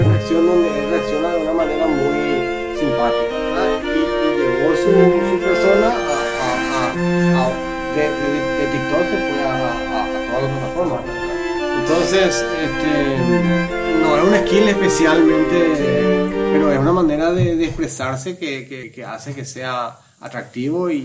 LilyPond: <<
  \new Staff \with { instrumentName = "violin" } { \time 4/4 \tempo 4 = 114 dis''2. f''4~ | f''4~ f''16 d''4 dis''4 d''8.~ | d''16 c''2 f''4 g''8.~ | g''4~ g''16 a''4 g''4.~ g''16~ |
g''1~ | g''4 a''2 g''4~ | g''4 a''8 g''8 f''4 d''8 c''8 | ais'4 c''4 d''4 ais'4 | }
  \new Staff \with { instrumentName = "violin" } { \time 4/4 c''1~ | c''4~ c''16 ais'4. a'8 ais'8.~ | ais'4~ ais'16 a'8 ais'8 c''4 d''8.~ | d''16 c''2.~ c''8.~ |
c''1~ | c''2 d''2 | c''2. ais'8 a'8 | g'2 a'4 g'4 | }
  \new Staff \with { instrumentName = "viola" } { \time 4/4 gis'2. f'4~ | f'2~ f'16 dis'4 f'8.~ | f'1~ | f'16 e'4 f'4 e'4.~ e'16~ |
e'1~ | e'4 f'2. | e'4 f'8 e'8 f'2 | g'8 f'8 dis'4 d'2 | }
  \new Staff \with { instrumentName = "cello" } { \time 4/4 gis2. a4~ | a4~ a16 ais4 c'4 d'8 dis'16~ | dis'16 f'4 f8 g8 a4 ais8.~ | ais16 c'4 f4 c'4.~ c'16~ |
c'1~ | c'4 f'8 e'8 d'8 c'8 ais4 | c'4 f4 a4 ais4 | dis'8 d'8 c'4 fis4 g4 | }
>>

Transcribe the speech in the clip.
reacción donde él reacciona de una manera muy simpática, ¿verdad? Y, y llevó su, su persona a, a, a- a- de, de, de TikTok que fue a, a, a todas las plataformas, ¿verdad? Entonces, este, no es un skill especialmente, pero es una manera de, de expresarse que, que, que hace que sea atractivo y